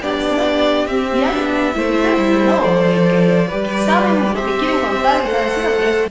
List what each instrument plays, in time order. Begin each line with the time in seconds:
0.00 cello B3, viola D4, violin G4 D5
0.85 cello C4, viola C4, violin E5
1.31 cello B3, viola D4
1.73 cello A3, viola E4, violin C5
2.16 cello G3
2.60 cello F3, viola A4, violin D5
3.47 cello G3, viola G4, violin B4
4.35 cello C4, violin C5 E5
5.23 cello A3, viola A4, violin F#5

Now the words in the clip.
cada escena. Y hay directores que no, que, que, que, saben lo que quieren contar en cada escena, pero es